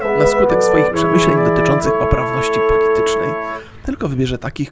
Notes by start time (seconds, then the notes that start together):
0.00 G#3 B4 E5
0.06 B3
0.47 F#3 A4 D5
0.90 E3 E4 G#4 C#5
1.36 D5
1.82 A3 A4 C#5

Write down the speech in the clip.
na skutek swoich przemyśleń dotyczących poprawności politycznej, tylko wybierze takich,